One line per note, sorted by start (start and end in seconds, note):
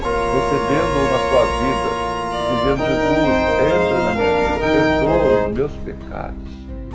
0.00 2.77 A#3
0.00 2.77 F4
0.00 2.29 C#5
0.00 2.75 A#5
2.31 2.77 D5
2.75 4.15 D#4
2.75 3.01 D#4
2.75 3.23 A#4
2.75 3.67 G5
3.01 3.23 D4
3.23 3.46 C4
3.23 4.15 C5
3.47 3.68 A#3
3.68 3.91 G#3
3.68 4.60 F5
3.92 4.15 F3
4.15 4.61 A#3
4.15 4.60 D4
4.15 5.07 A#4
4.60 5.06 D#3
4.60 5.51 D#4
4.60 5.06 G5
5.06 5.52 G#3
5.06 5.54 G#4
5.06 5.52 C5